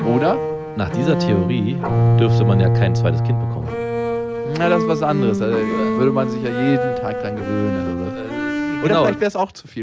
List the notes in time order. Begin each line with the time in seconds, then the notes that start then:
0.00 D#3
0.91 F3
1.87 A#2
3.68 A#3
4.62 A3
5.06 G3
5.55 A3
6.47 B3
7.40 C4
8.28 D4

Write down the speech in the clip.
Oder Nach dieser Theorie dürfte man ja kein zweites Kind bekommen. Na, das ist was anderes. Da würde man sich ja jeden Tag dran gewöhnen. Also, oder Genau. oder vielleicht wäre es auch zu viel.